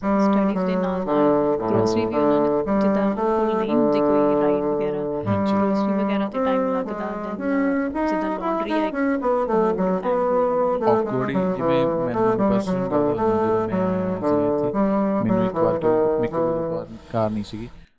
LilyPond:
\new Staff \with { instrumentName = "bassoon" } { \time 4/4 \tempo 4 = 114 g4 fis4 d4 a,4 | d4 g4 a4 d4~ | d2 g2 | c'4 gis4 cis'4 dis'4 |
e'8 dis'8 cis'8 b8 a8 fis8 b4~ | b8 a8 gis8 fis8 e4 a8 g8 | fis8 d8 a4 fis4 d4 | g4 fis8 e8 dis4 e4 | }